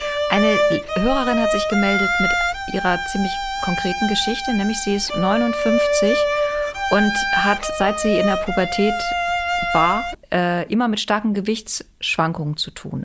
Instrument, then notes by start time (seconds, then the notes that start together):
violin
0.00 D5
0.88 D#5
1.71 F5
2.54 G5
5.09 D5
6.74 G5
7.61 D#5
8.46 F5